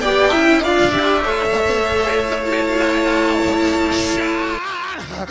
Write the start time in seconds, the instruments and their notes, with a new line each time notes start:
0.00 cello B3, viola G4, violin D5 G5
0.30 cello C#4, viola E4, violin E5
0.63 cello D4, viola F4, violin D5 F5
0.90 viola G4, violin E5
1.22 cello A3, viola A4, violin C#5
2.43 viola E4, violin A5